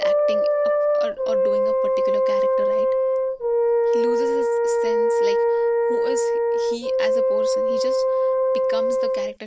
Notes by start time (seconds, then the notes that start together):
0.00 D5
1.17 C5
3.40 A#4
6.82 C5